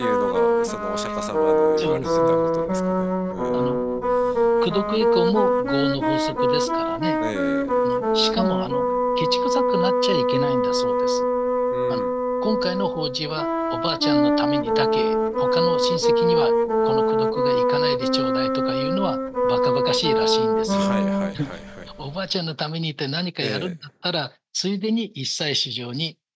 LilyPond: \new Staff \with { instrumentName = "bassoon" } { \time 4/4 \tempo 4 = 90 b8 ais8 gis4 dis4 e4 | fis4 b,4 b8 ais8 gis8 ais8 | b8 cis'8 dis'8 b8 e'8 dis'8 cis'8 b8 | a8 fis8 b2.~ |
b1 | e'4 d'4 a4 b4 | ais4 a4 b4 c'4~ | c'4 b4 a4 g4 | }